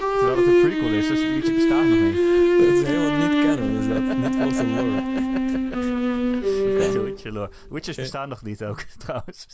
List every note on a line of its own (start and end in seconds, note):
0.00 0.34 G4
0.34 0.69 F4
0.69 1.41 D#4
1.42 2.13 E4
2.13 2.84 F4
2.85 3.56 D4
3.57 5.72 C4
5.73 6.42 B3
6.42 7.13 G3